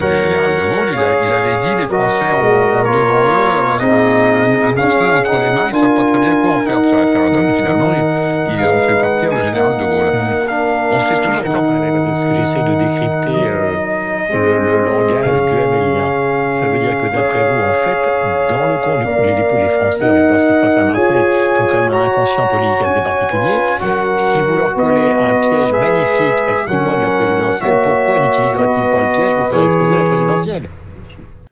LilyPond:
<<
  \new Staff \with { instrumentName = "trumpet" } { \time 4/4 \tempo 4 = 63 fis''4 f''4 dis''4 cis''4 | dis''4 f''8 fis''8 gis''4 fis''4~ | fis''4 f''8 fis''16 gis''16 fis''4 f''4 | fis''2 dis''2 |
f''1~ | f''4 fis''4 gis''4 ais''4 | gis''4 fis''4 dis''4 e''4 | fis''4 e''4 dis''4 cis''4 | }
  \new Staff \with { instrumentName = "horn" } { \time 4/4 cis''2 ais'2 | gis'2 ais'2~ | ais'4 b'4 ais'2~ | ais'2. gis'4~ |
gis'2 cis''2 | d''4 dis''4 cis''2~ | cis''8 b'8 ais'4 b'2 | ais'4 cis''4 b'2 | }
  \new Staff \with { instrumentName = "trombone" } { \time 4/4 ais'4 gis'4 fis'4 f'4 | dis'4 cis'8 dis'8 f'4 dis'4~ | dis'2. d'4 | dis'2. c'4 |
cis'2 gis'2 | ais'2 gis'4 fis'4~ | fis'8 f'8 fis'2 gis'4 | cis'4 fis'2 gis'4 | }
  \new Staff \with { instrumentName = "tuba" } { \time 4/4 fis4 cis'4 fis8 gis8 ais4 | c'4 cis'4 d'4 dis'4 | dis4 gis4 ais2 | dis2 fis4 gis4 |
cis2 cis'2 | ais4 dis'4 f'4 fis'4 | cis'4 fis4 b4 gis4 | fis4 ais4 b4 e4 | }
>>